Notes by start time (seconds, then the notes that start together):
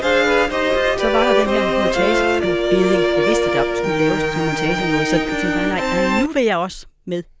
0.00 D4 G#4 C5 F5
0.24 B4
0.49 D#4 G4 C5 D#5
0.74 F4
0.97 G4 B4 D5
1.45 C4 C5 D#5
1.93 A3 F4 F5
2.40 A#3 A#4 D5
3.83 D#3 D#4 G5
4.80 D#4
5.30 D4
5.75 C4 C5 A5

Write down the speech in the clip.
Så var der den her montage på beding. Jeg vidste, der skulle laves sådan en montage noget, så jeg tænkte bare, nej, nej, nu vil jeg også med